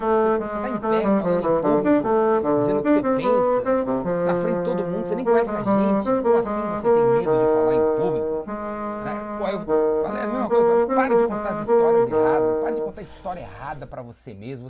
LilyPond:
\new Staff \with { instrumentName = "bassoon" } { \time 4/4 \tempo 4 = 149 a4 gis4 a8 g8 f8 e8 | d8 d'8 a4 d4 d'8 c'8 | b4 c'8 c8 f2~ | f4 ais8 gis8 g4 c'8 ais8 |
gis4 ais4 dis2~ | dis4 gis2. | dis4 gis4 ais4 c'8 ais8 | gis4 ais4 dis2 | }